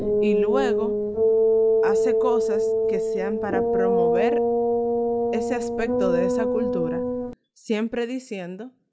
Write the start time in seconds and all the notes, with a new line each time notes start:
0.00 G#3
1.14 A3
3.51 A#3
5.86 B3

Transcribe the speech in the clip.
y luego hace cosas que sean para promover ese aspecto de esa cultura, siempre diciendo